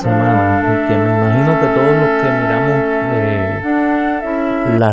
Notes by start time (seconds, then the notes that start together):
0.00 F3 D4 A4 F5
0.31 G3
0.60 A3 E5
1.19 C#4
3.62 D4 F#5
4.20 C#4 E4 E5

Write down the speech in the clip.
semanas y que me imagino que todos los que miramos eh, la